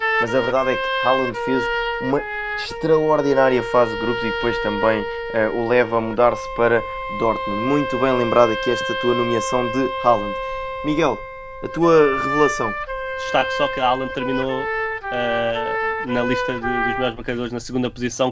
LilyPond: \new Staff \with { instrumentName = "oboe" } { \time 4/4 \tempo 4 = 112 a'8 ais'8 c''4. ais'4. | gis'4 ais'2.~ | ais'2.~ ais'8 c''8~ | c''1~ |
c''1~ | c''2 d''2 | c''2~ c''8 b'8 a'4 | g'4 a'4 b'4 g'4 | }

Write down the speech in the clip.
mas a verdade é que Haaland fez uma extraordinária fase de grupos e depois também uh, o leva a mudar-se para Dortmund. Muito bem lembrada aqui esta tua nomeação de Haaland. Miguel, a tua revelação. Destaque só que Haaland terminou uh, na lista de, dos melhores marcadores na segunda posição